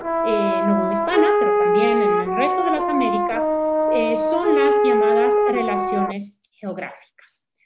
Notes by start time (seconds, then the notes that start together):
0.00 E4
1.13 G#4
2.25 F#4
2.78 F4
3.32 D#4
4.42 G#4
5.54 F#4